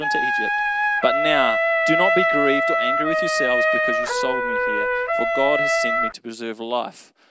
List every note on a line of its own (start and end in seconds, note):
0.00 1.01 G#5
1.01 3.04 E5
3.04 4.05 D#5
4.09 5.07 B4
5.07 6.09 E5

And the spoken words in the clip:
into Egypt. But now, do not be grieved or angry with yourselves because you sold me here, for God has sent me to preserve life.